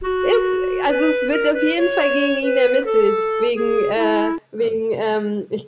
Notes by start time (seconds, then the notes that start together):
0.01 F#4
0.88 B4
1.31 A#4
1.53 B4
1.77 C#5
2.42 B4
2.84 A4
3.54 G#4
3.95 E4